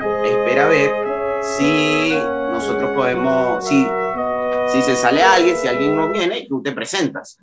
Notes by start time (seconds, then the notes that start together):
0.00 G#3 G#4 C5 D#5
1.04 C#4 C#5 E5
1.58 B3
2.09 A#3 C#4 F#5
2.59 G#3
3.12 F#3 F#4 B4
3.61 A#4 E5
4.14 B3 B4 D#5
5.17 A#3 G#4 E5
5.71 G#3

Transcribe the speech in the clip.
espera a ver si nosotros podemos, si, si se sale alguien, si alguien no viene, tú te presentas.